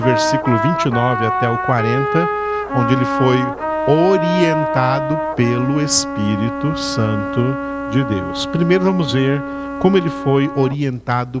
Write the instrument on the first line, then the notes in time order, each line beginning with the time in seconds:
trombone
0.01 D#4
0.44 E4
0.92 F#4
1.77 G#4
2.68 C#4
3.57 D#4
5.37 C#4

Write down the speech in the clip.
versículo 29 até o 40, onde ele foi orientado pelo Espírito Santo de Deus. Primeiro vamos ver como ele foi orientado